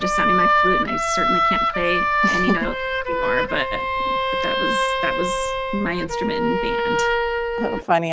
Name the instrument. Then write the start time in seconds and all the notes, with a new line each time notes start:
oboe
0.00 D5
0.86 E5
1.73 D5
2.60 C5
3.04 B4
3.47 C5
6.09 A#4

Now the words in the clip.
just sent me my flute and I certainly can't play any notes anymore, but but that was that was my instrument and band. Oh, funny!